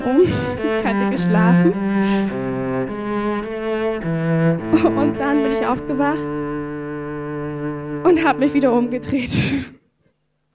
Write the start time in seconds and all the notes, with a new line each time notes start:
0.00 C4
0.29 B3
0.57 A3
0.83 G3
1.17 F3
1.71 G3
2.30 C3
2.87 G#3
3.43 A3
4.03 E3
4.59 A2
5.14 A3
5.75 D3